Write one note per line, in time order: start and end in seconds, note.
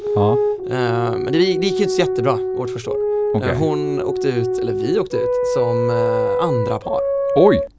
0.00 0.57 G#4
0.58 2.83 F#4
2.83 3.40 G#4
3.42 5.10 F#4
5.10 6.80 B4
6.82 7.67 C#5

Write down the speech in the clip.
Ja, Eh, men det, gick ju inte så jättebra, vårt första år. Eh, hon åkte ut, eller vi åkte ut, som andra par. Oj!